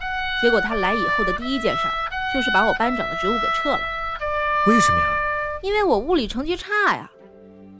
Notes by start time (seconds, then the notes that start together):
0.00 F#5
0.70 D5
1.40 E5
2.11 F#5
2.79 E5
4.20 D5